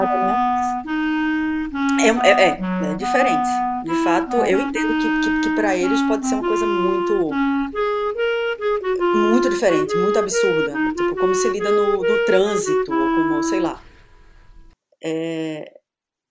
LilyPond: \new Staff \with { instrumentName = "clarinet" } { \time 4/4 \tempo 4 = 140 b2 dis'2 | cis'4 b4 fis4 b4~ | b4 e'4 b8 cis'8 dis'4~ | dis'4. cis'4 c'8 f'4~ |
f'4 cis'4 gis'4 ais'4 | gis'8 fis'8 f'4. fis'8 gis'4 | ais'4 dis'8 f'8 fis'4 gis'4 | ais'4 gis'8 fis'8 e'2 | }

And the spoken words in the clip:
né. É é é, é diferente. De fato, É. eu entendo que que que pra eles pode ser uma coisa muito muito diferente, muito absurda, tipo, como se lida no no trânsito ou como, sei lá. É